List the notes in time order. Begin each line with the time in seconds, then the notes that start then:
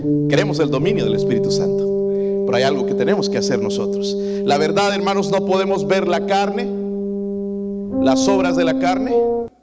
0.00 D3
0.80 G3
7.91 C4
9.08 A#3